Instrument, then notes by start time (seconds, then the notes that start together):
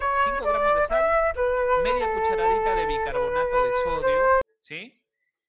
flute
0.00 C#5
0.44 D5
0.89 E5
1.35 B4
2.00 A4
3.12 B4
4.01 C5